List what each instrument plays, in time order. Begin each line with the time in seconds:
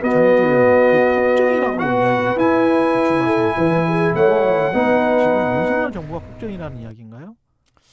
0.00 trombone B3, tuba B3, horn F#4, trumpet D#5
1.78 trombone F#4, horn B4, trumpet F#5
2.36 tuba E4, trombone E4, trumpet G#5
3.25 horn A4
3.57 tuba E3, horn B4
3.87 horn G#4
4.14 tuba A3, horn C#5, trumpet F#5
4.73 tuba B3, trombone D#4, horn B4